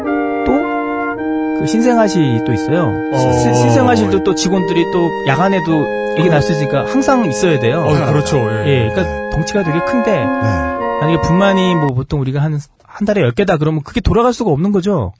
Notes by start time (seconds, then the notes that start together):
0.00 D4 G4 A#4 F5
0.62 F4
1.16 D#4 G5
4.55 G3 A#5
5.67 G#3 C5 G#5
9.63 C#4 F4 C#5
10.19 C4
10.77 A#3 A#5